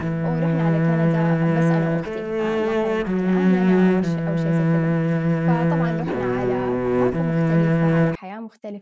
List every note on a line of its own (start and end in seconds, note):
0.00 2.03 E3
2.05 3.05 A3
3.05 4.02 F#3
4.02 6.06 E3
6.13 7.12 B2
7.12 8.14 E3